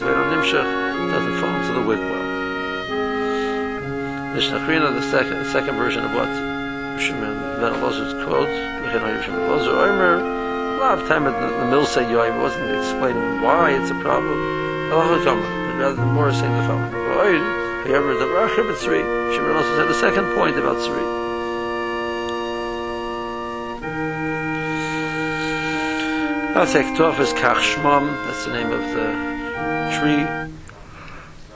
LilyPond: <<
  \new Staff \with { instrumentName = "oboe" } { \time 4/4 \tempo 4 = 63 cis''2 dis''2 | f''1~ | f''8. fis''8 f''16 fis''16 f''4 dis''4 cis''16~ | cis''8. c''4 ais'4 c''4~ c''16~ |
c''8. ais'4 cis''4 dis''4 d''16~ | d''4.~ d''16 ais''2~ ais''16~ | ais''4 g''2.~ | g''4 f''2 g''4 | }
  \new Staff \with { instrumentName = "trumpet" } { \time 4/4 f'8 fis'8 gis'4 ais'4 gis'4~ | gis'1~ | gis'8. ais'4 f'2~ f'16~ | f'4.~ f'16 ais'2 a'16~ |
a'8. f'4 ais'4 c''4 ais'16~ | ais'4.~ ais'16 d''2~ d''16~ | d''4 ais'2. | c''2 ais'2 | }
  \new Staff \with { instrumentName = "clarinet" } { \time 4/4 cis'2. c'4 | cis'1~ | cis'4.~ cis'16 c'2 ais16~ | ais4~ ais16 c'8 cis'4 fis'4 f'16~ |
f'16 dis'8 cis'4 f'4 fis'4 f'16~ | f'1~ | f'4 dis'2.~ | dis'2 d'4 ais4 | }
  \new Staff \with { instrumentName = "tuba" } { \time 4/4 ais4 f4 fis4 gis4 | cis2.~ cis8. cis'16~ | cis'8. ais4 a2 ais16~ | ais4~ ais16 gis8 fis8 f8 dis4 f16~ |
f8. ais,4 ais4 a4 ais16~ | ais1~ | ais4 dis2 dis'8 d'8 | c'8 ais8 gis4 ais4 dis4 | }
>>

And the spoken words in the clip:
ve'non nimshach, doesn't flow into the wick well. Mishnachrina, the second, second version of what Shimon ben Elazar's quote, "V'chen hayu Shimon Elazar Omer." A lot of time the, the mill say Yoiv, it wasn't explaining why it's a problem. Allah Kamar, but rather than more saying the following: "V'oid hayamer davar acher b'tzri." Shimon Elazar said a second point about tzri. Atek Tov is Kach Shmom. That's the name of the tree.